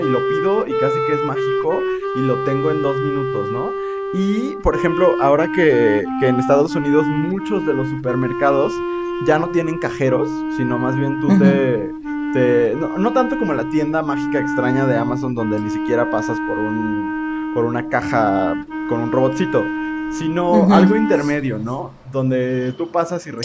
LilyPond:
\new Staff \with { instrumentName = "clarinet" } { \time 4/4 \tempo 4 = 90 g'4 a'4 g'8 fis'8 g'4~ | g'2. f'4 | dis'8 d'8 c'4 d'4 dis'4 | f'2. dis'4~ |
dis'2 d'4 dis'4~ | dis'4 d'2 dis'4~ | dis'2. d'4 | dis'2. d'4 | }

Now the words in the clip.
Y lo pido y casi que es mágico y lo tengo en dos minutos, ¿no? Y, por ejemplo, ahora que, que en Estados Unidos muchos de los supermercados ya no tienen cajeros, sino más bien tú te este, no, tanto como la tienda mágica extraña de Amazon donde ni siquiera pasas por un por una caja con un robotcito, sino algo intermedio, ¿no? Donde tú pasas y registras.